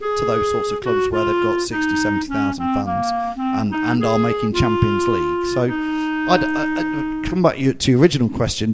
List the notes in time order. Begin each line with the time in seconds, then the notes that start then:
0.00 G#4
0.83 F#4
1.11 F4
1.69 D#4
2.26 C#4
2.56 C4
2.84 A#3
3.35 C4
3.69 D#4
3.98 G#4
4.51 F4
5.66 D#4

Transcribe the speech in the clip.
to those sorts of clubs where they've got 60, 70,000 fans and and are making Champions League. So. I'd, I'd come back to your- original question.